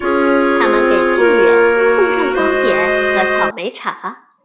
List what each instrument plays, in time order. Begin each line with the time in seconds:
0.00 bassoon C#4, clarinet F4 G#4, trumpet C#5
0.60 bassoon C4
1.17 bassoon A#3, clarinet A#4
1.75 clarinet F#4
2.34 bassoon G#3, clarinet C5, trumpet D#5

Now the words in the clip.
他们给巨人送上糕点和草莓茶，